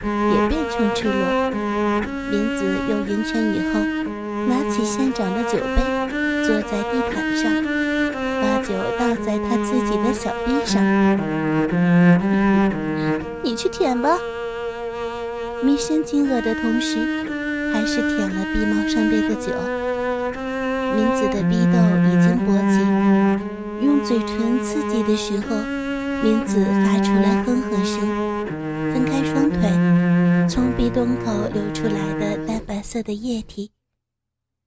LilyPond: \new Staff \with { instrumentName = "cello" } { \time 4/4 \tempo 4 = 59 gis8 ais8 c'8 gis8 cis'4 dis'4 | gis4 ais8 c'8 d'8 ais8 dis'8 d'8 | c'8 ais8 gis4 ais8 g8 dis8 f8 | g8 dis8 ais2. |
dis'4 d'4 dis'4 b4 | c'4 f4 g4 gis4~ | gis4 cis'4 g4 gis4 | dis4 f4 ais,4 dis4 | }